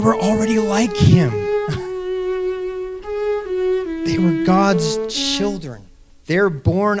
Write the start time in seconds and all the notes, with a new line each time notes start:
0.00 A4
0.86 G#4
1.07 F#4
1.28 G#4
1.71 F#4
3.03 G#4
3.45 F#4
3.85 E4
4.69 A3
5.15 C#4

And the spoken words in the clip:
were already like Him. they were God's children. Their born